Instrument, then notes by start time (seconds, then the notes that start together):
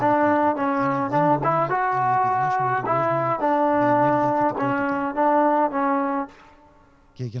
trombone
0.00 D4
0.56 C#4
1.10 D4
1.43 E4
1.69 F#4
2.86 E4
3.40 D4
4.57 C#4
5.14 D4
5.70 C#4